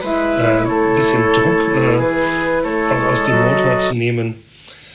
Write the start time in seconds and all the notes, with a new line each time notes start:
0.00 G#3 E4 B4 E5
0.64 A3 A4 C#5
1.97 E3 G#4 B4
2.63 A3 A4 C#5
2.97 G#3
3.26 F#3 F#4 D#5